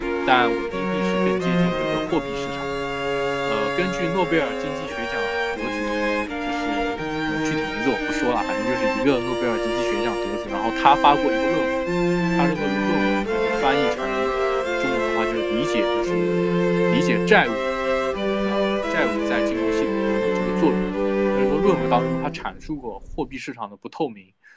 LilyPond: <<
  \new Staff \with { instrumentName = "violin" } { \time 4/4 \tempo 4 = 86 ais'4 cis''4 dis''4 f''4~ | f''2. g''4 | gis''4 f''4 g''2 | a''4 ais''2 g''4~ |
g''4 a''4 g''4 f''4 | e''4 f''8 e''8 d''4 c''4~ | c''4 e''4 d''4 e''8 d''8 | c''2 b'4 c''4 | }
  \new Staff \with { instrumentName = "violin" } { \time 4/4 f'4 ais'4 c''4 cis''4~ | cis''1 | c''4 ais'2. | c''4 d''2 c''4~ |
c''2 b'4 c''8 d''8 | c''2~ c''8 ais'8 a'4~ | a'4 c''4 b'2 | a'2 g'2 | }
  \new Staff \with { instrumentName = "viola" } { \time 4/4 cis'4 fis'2 gis'4~ | gis'2. ais'4 | dis'4 d'4 dis'2~ | dis'4 f'2 e'4~ |
e'4 f'8 e'8 d'4 a'4 | g'4 f'2.~ | f'4 g'2 e'4~ | e'4 d'2 c'4 | }
  \new Staff \with { instrumentName = "cello" } { \time 4/4 ais4 fis4 f8 dis8 cis4~ | cis2 c'4 ais4 | gis4 ais4 dis4 dis'8 d'8 | c'4 ais2 c'4~ |
c'4 f4 g4 a8 b8 | c'8 ais8 a4 ais4 f4~ | f4 c'4 g4 gis4 | a8 g8 fis4 g4 e4 | }
>>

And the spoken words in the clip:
但稳定币是更接近这个货币市场。呃，根据诺贝尔经济学奖得主。就是，呃，具体名字我不说了，反正就是一个诺贝尔经济学奖得主，然后他发过一个论文，他这个论文就是翻译成中文的话，就是理解，就是理解债务，嗯，债务在金融系统中的这个作用。在这个论文当中，他阐述过货币市场的不透明